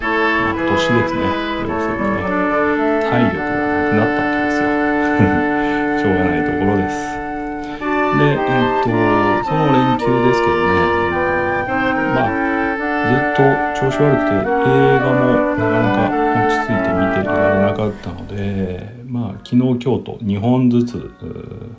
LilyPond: <<
  \new Staff \with { instrumentName = "flute" } { \time 4/4 \tempo 4 = 108 cis''4 b'2 cis''4 | d''4 e''4 fis''2~ | fis''1~ | fis''2 a''4 g''8 a''8 |
ais''4 a''4 ais''2 | g''2. fis''4~ | fis''4 e''4 fis''4 d''4 | e''8 fis''16 g''16 fis''4 e''4 d''4 | }
  \new Staff \with { instrumentName = "oboe" } { \time 4/4 a'4 gis'4 b'4 a'4~ | a'1~ | a'1~ | a'2 d''4 c''4 |
d''4 dis''4 d''2~ | d''4 c''8 ais'8 a'2~ | a'4 g'4 fis'2 | b'4 a'4. g'8 fis'4 | }
  \new Staff \with { instrumentName = "clarinet" } { \time 4/4 e'1 | d'4. cis'8 d'2~ | d'1~ | d'2 fis'4 g'4 |
f'4 dis'4 f'2~ | f'4 dis'4 e'4 d'4~ | d'2 cis'4 d'4~ | d'2 cis'4 a4 | }
  \new Staff \with { instrumentName = "bassoon" } { \time 4/4 a4 e4 gis4 a8 g8 | fis8 d8 a4 d2~ | d1~ | d2 d'4 dis'4 |
d'4 c'4 ais2 | b4 c'4 cis'4 d'4~ | d'2 ais4 b4 | a8 g8 a4 a,4 d4 | }
>>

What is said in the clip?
まあ年ですね。要するにね。体力がなくなったわけですよ。しょうがないところです。でえっとその連休ですけどねあのまあ ずっと調子悪くて映画もなかなか落ち着いて見ていられなかったのでまあ昨日今日と2本ずつ